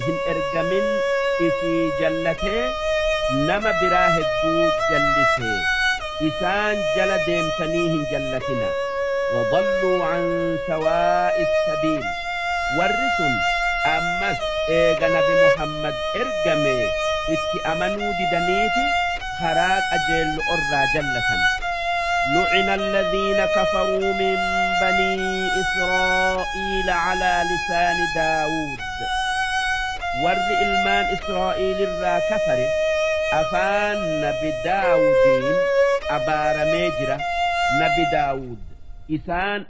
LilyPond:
\new Staff \with { instrumentName = "violin" } { \time 4/4 \tempo 4 = 50 cis''2 dis''4 e''8 dis''8 | e''8 fis''8 dis''2 cis''4~ | cis''4 dis''4 f''2 | dis''8 cis''8 dis''2 f''4 |
fis''4 gis''8 fis''8 f''4 dis''4 | f''4 fis''4 gis''2 | fis''4 f''4 dis''2~ | dis''4 c''8 cis''8 dis''4 f''4 | }